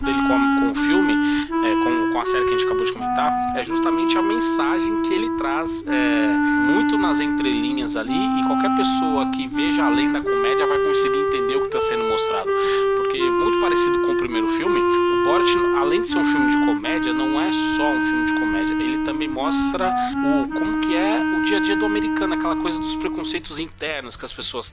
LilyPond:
\new Staff \with { instrumentName = "clarinet" } { \time 4/4 \tempo 4 = 82 cis'4 d'4 e'4 fis'4 | b4 e'2. | d'2. c'4~ | c'4 d'4 g'2 |
a'4 g'4 f'4. e'8 | f'2 d'4 dis'4~ | dis'2~ dis'8 cis'8 b8 cis'8 | dis'1 | }